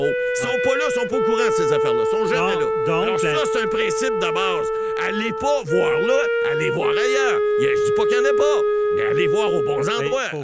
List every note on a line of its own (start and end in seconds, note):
0.00 1.10 B4
1.10 5.62 A4
5.66 6.79 A#4
6.79 10.18 G#4